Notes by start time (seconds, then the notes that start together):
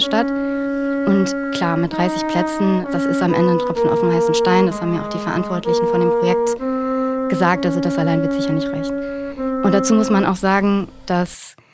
0.00 C#4
1.90 D#4
2.83 C#4
3.27 B3
3.74 A#3
4.68 G#3
5.63 A#3
6.57 C4
7.51 C#4
9.35 C4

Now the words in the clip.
Stadt. Und klar, mit 30 Plätzen, das ist am Ende ein Tropfen auf dem heißen Stein. Das haben ja auch die Verantwortlichen von dem Projekt gesagt. Also das allein wird sicher nicht reichen. Und dazu muss man auch sagen, dass